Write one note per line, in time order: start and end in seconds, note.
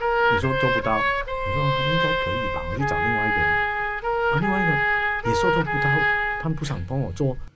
0.00 0.41 A#4
0.42 0.82 C5
0.82 1.23 C#5
1.27 2.79 C5
2.79 4.02 G#4
4.02 4.41 A#4
4.41 5.23 G#4
5.23 5.64 A#4
5.65 6.48 G#4